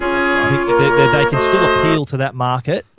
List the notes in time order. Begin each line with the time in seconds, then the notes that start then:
0.00 C#4 F4 G#4 C#5
0.66 A#3 A#4
1.31 A3 F#4 C5 D#5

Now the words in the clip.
That's right. I think that they, they, they can still appeal to that market.